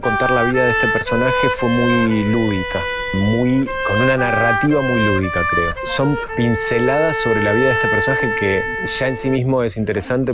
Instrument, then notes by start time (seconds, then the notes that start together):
oboe
0.02 G4
0.53 A4
1.05 B4
1.57 C5
2.09 B4
3.66 C5
4.16 G4
4.70 C5
5.22 D5
5.75 C5
6.00 A#4
6.28 A4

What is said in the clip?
contar la vida de este personaje, fue muy lúdica, muy, con una narrativa muy lúdica, creo. Son pinceladas sobre la vida de este personaje que ya en sí mismo es interesante